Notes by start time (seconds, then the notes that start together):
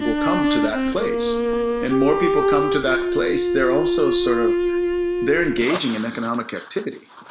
0.00 D4
0.72 C4
0.98 A#3
1.89 G4
2.85 F4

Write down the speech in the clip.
will come to that place and more people come to that place they're also sort of they're engaging in economic activity